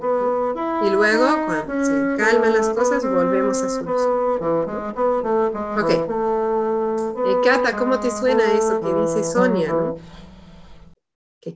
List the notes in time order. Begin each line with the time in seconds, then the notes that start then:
0.00 B3
0.55 E4
1.10 D#4
1.66 C#4
2.19 A3
2.76 B3
3.01 C4
3.85 B3
4.39 E3
4.65 G#3
4.95 B3
5.22 A3
5.53 G#3
5.79 E3
6.07 A3
7.14 B3
7.70 G#3
8.26 A3
8.80 E3
9.35 F#3
9.66 E3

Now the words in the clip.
¿no? Y luego, cuando se calman las cosas, volvemos a solución. ¿no? Ok, eh, Cata, ¿cómo te suena eso que dice Sonia, no? Que